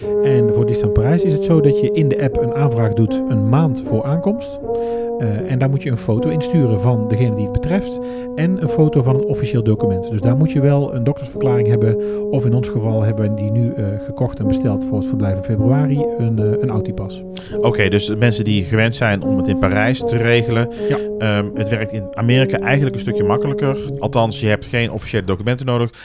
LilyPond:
\new Staff \with { instrumentName = "tuba" } { \time 4/4 \tempo 4 = 78 gis4. g8 gis4 ais4 | c'4 cis'4 ais4 fis4 | b2.~ b16 ais8 gis16~ | gis8. ais8 c'8 cis'4 gis4~ gis16~ |
gis8. cis'2 c'4 cis'16~ | cis'16 c'8 ais8 gis8 fis4 gis4~ gis16 | cis4 c'4 ais4 gis4 | cis'4 g4 gis4 cis4 | }